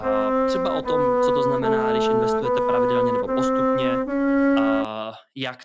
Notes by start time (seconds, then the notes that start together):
0.01 C4
0.84 B3
1.61 A3
2.42 B3
3.27 C4
4.06 C#4